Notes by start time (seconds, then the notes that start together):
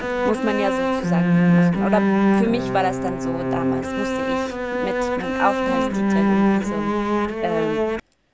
0.00 B3
0.34 C4
1.02 F3
1.75 G3
2.46 C3
3.83 C4
4.50 B3
5.21 C4
5.91 G3
6.63 G#3
7.29 A3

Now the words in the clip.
muss man ja sozusagen machen. Oder für mich war das dann so, damals musste ich mit meinem Aufenthaltstitel mhm. und Visum ähm,